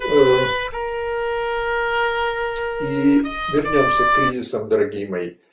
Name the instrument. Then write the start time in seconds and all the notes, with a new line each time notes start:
oboe
0.00 B4
0.72 A#4
3.23 D#5
3.64 D5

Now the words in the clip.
Э, и вернемся к кризисам, дорогие мои.